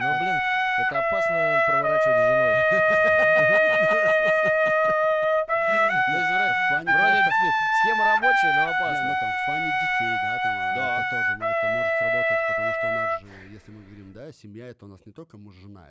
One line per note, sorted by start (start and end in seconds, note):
0.00 0.91 F#5
0.93 1.83 E5
1.83 5.46 D#5
5.48 5.89 E5
5.89 6.80 F#5
6.86 7.29 G5
7.29 8.20 A5
8.22 8.67 G5
8.67 11.39 F#5
11.40 13.22 E5